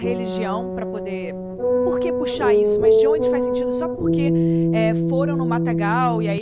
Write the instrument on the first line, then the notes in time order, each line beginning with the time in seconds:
tuba
0.01 F#3
1.58 B3
2.40 G#3
2.80 A3
3.18 B3
4.00 E3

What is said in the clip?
religião para poder. Por que puxar isso? Mas de onde faz sentido? Só porque é, foram no Matagal e aí